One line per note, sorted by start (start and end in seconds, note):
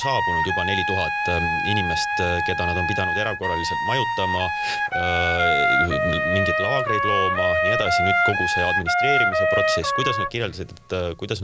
0.00 0.48 A#5
0.48 3.42 G#5
3.42 4.39 A#5
4.39 4.88 G#5
4.91 5.38 F#5
5.38 5.87 F5
5.89 6.86 D#5
6.86 7.34 C#5
7.34 7.84 D#5
7.84 8.32 F5
8.32 8.81 G#5
8.86 9.31 F5
9.31 9.80 D#5
9.82 10.31 C#5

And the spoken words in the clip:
saabunud juba neli tuhat inimest, keda nad on pidanud erakorraliselt majutama mingeid laagreid looma, nii edasi, nüüd kogu see administreerimise protsess, kuidas nad kirjeldasid, et kuidas